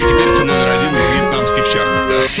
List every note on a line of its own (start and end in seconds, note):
0.00 0.44 A#3
0.00 0.43 F4
0.00 0.23 A#4
0.00 0.45 C#5
0.24 0.46 C5
0.43 0.91 F#3
0.43 0.89 A#4
0.43 1.37 C#5
0.43 0.91 F#5
0.90 1.13 F3
0.90 2.04 G#4
0.90 1.35 G#5
1.13 1.36 F#3
1.35 1.82 G#3
1.35 2.27 C5
1.35 2.27 D#5
1.82 2.27 C4
2.05 2.27 G4